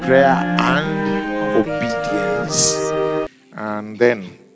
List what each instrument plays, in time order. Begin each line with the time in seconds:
0.00 cello F3, viola C4, horn F5, clarinet G#5
0.38 viola D4
0.82 cello G3, viola D#4, horn A#4, clarinet G5
1.23 cello G#3, horn C5
1.64 cello A#3, viola A#4, horn D5, clarinet F5
2.05 viola G#4
2.46 cello D#3, viola G4, horn A#4, clarinet D#5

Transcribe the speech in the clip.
Prayer and obedience. Obedience. And then,